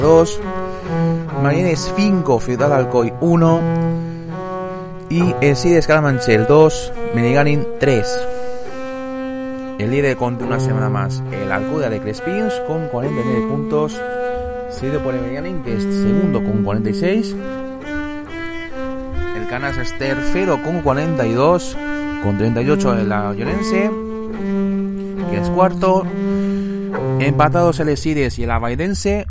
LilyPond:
\new Staff \with { instrumentName = "double bass" } { \time 4/4 \tempo 4 = 69 gis8 fis8 e8 cis8 fis4 b,4 | e4 fis4 b,4 b4 | ais4 b4 c'2 | c4 c'4 b4 a4 |
b4 c'4 g2 | c'8 d'8 e'8 c'8 f'8 e'8 d'4 | c'4 d'4 g4 a4 | g4 f4 g4 c4 | }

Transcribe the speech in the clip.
2, Marienes 5, Ciudad Alcoy 1 y el Sides Caramanchel 2, Meniganin 3. El líder contra una semana más el Alcuda de Crespins con 49 puntos, seguido por el que es segundo con 46 el Canas es tercero con 42, con 38 el Ayonense, que es cuarto. Empatados el Esides y el Abaidense,